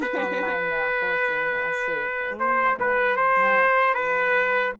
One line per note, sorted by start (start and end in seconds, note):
0.01 2.38 B4
2.39 2.78 C5
2.79 3.16 B4
3.16 3.94 C5
3.94 4.73 B4